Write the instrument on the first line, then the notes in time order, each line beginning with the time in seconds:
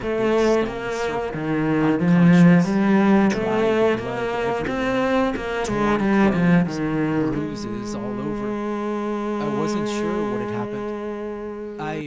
cello
0.02 A3
0.66 A#3
1.33 D#3
1.99 F3
2.64 G3
3.33 A3
3.98 A#3
4.67 C4
5.35 A#3
5.67 G#3
5.99 G3
6.33 F3
6.65 D#3
7.35 G#3